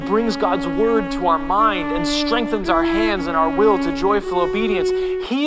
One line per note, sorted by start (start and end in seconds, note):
0.00 1.58 C#4
1.58 2.63 D4
2.64 3.16 E4
3.16 4.21 C#4
4.22 5.26 F#4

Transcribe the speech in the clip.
brings God's word to our mind and strengthens our hands and our will to joyful obedience. He